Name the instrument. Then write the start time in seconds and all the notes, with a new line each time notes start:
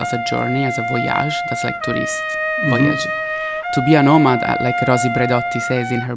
trumpet
0.00 F5
1.80 D#5
3.63 F5
5.75 F#5